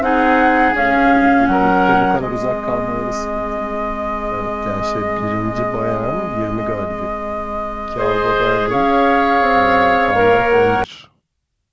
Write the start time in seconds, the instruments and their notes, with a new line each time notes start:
0.00 bassoon C4, clarinet D#4, oboe G#4, flute F#5
0.74 bassoon C#4, clarinet C#4, flute F5
1.46 bassoon F#3, oboe A#4, flute F#5
2.18 bassoon G#3, clarinet C4, oboe G#4, flute D#5
7.97 clarinet G#4, oboe C5
8.69 bassoon C#4, oboe C#5, flute F5
9.41 bassoon C4
10.14 bassoon A#3, clarinet A#4
10.50 flute F#5